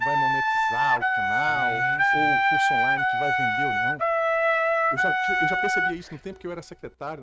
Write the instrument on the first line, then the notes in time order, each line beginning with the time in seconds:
trumpet
0.00 A5
1.01 F#5
1.99 G5
2.97 F#5
3.99 E5
4.96 F#5